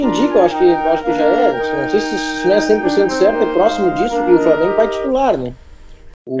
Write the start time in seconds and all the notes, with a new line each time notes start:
0.00 D4 F4 A#4 A#5
0.29 G#5
0.50 D#4 G5
1.02 A#3 D4 F5
1.52 D#3 D#4 G5
2.54 D#4
2.81 D4
3.06 C4 C5
3.31 A#3
3.57 G#3 F5
4.09 A#3 D4 A#4
4.33 D#5
4.60 D#3 G4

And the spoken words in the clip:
indica, eu acho que, eu acho que já é, não sei se, se não é 100% certo, é próximo disso que o Flamengo vai titular, né? O,